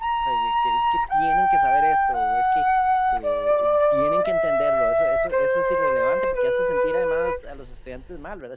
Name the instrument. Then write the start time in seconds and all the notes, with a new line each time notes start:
flute
0.00 A#5
1.08 G5
2.13 F#5
3.22 D5
4.23 E5
5.31 C5
6.34 B4